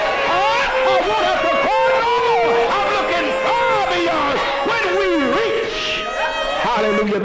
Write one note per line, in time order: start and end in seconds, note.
0.00 0.67 C#5
0.68 1.02 C5
1.02 1.36 D#5
1.36 1.69 C#5
1.69 2.02 C5
2.03 2.68 A#4
2.68 4.36 C5
4.37 5.70 C#5
5.70 6.71 D#5
6.72 7.05 C#5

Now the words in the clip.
Huh? I won't have to cry no more. I'm looking far beyond when we reach. Hallelujah,